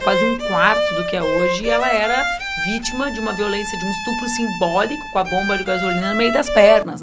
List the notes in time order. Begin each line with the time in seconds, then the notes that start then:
0.00 C5
0.39 D5
1.20 C5
1.63 D5
1.80 E5
2.02 F5
2.39 G5
2.82 A5
5.25 G5
5.66 F5
6.01 E5
6.45 D5